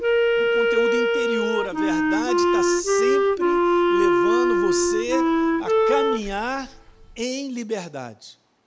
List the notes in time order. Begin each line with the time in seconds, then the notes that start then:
0.00 A#4
1.72 D#4
2.25 F4
2.84 G4
3.37 F4
5.07 E4
5.64 A4